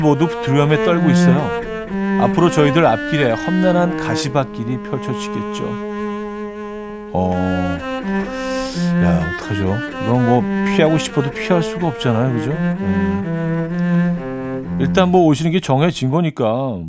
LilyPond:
\new Staff \with { instrumentName = "cello" } { \time 4/4 \tempo 4 = 127 ais4. a8 f4 ais8 a8 | g4 c'4 d'4 dis'4 | dis4 gis2.~ | gis2.~ gis8 cis'8~ |
cis'8 c'8 g8 c'4 f4 f'8 | dis'8 d'8 c'8 b8 g4 c'8 ais8 | a4 ais4 dis8 f8 g4 | e4 f4 c4 f,4 | }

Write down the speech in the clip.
모두 두려움에 떨고 있어요. 앞으로 저희들 앞길에 험난한 가시밭길이 펼쳐지겠죠. 어, 야, 어떡하죠? 이건 뭐 피하고 싶어도 피할 수가 없잖아요. 그죠? 예. 일단 뭐 오시는 게 정해진 거니까